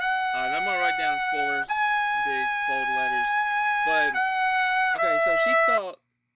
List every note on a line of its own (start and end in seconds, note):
0.00 1.64 F#5
1.67 4.14 G#5
4.14 4.96 F#5
4.97 5.78 E5